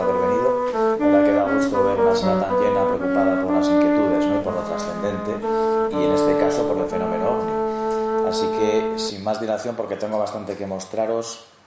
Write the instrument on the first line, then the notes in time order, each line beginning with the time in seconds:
bassoon
0.00 B3
0.72 A3
0.98 D4
1.44 C#4
1.72 B3
1.95 A#3
2.20 F#3
2.47 B3
2.98 C#4
3.46 D4
4.44 G#3
5.41 A3
5.91 D3
6.89 A3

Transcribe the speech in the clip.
haber venido. La verdad que da gusto ver una sala tan llena, preocupada por las inquietudes ¿no? y por lo trascendente, y en este caso por el fenómeno ovni. Así que, sin más dilación, porque tengo bastante que mostraros,